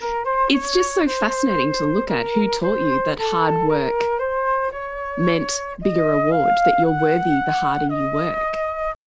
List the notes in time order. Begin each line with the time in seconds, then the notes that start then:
0.00 A#4
0.24 C5
0.52 C#5
1.06 C5
2.08 A#4
2.62 C5
3.18 A4
3.69 A#4
4.18 C5
4.71 C#5
5.81 D#5
6.31 F5
6.84 F#5
7.89 D#5